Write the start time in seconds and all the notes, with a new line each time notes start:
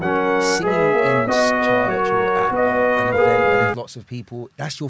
0.00 F#3 C#4 A#4 F#5
0.61 G#3 G#4 B4 E5
0.93 A#3 C#5
1.26 B3 F#4 D#5
1.58 B4
1.85 F#3 A#4 C#5
2.50 B3 B4 D#5
3.11 A#3 G#4 F5
3.44 G#3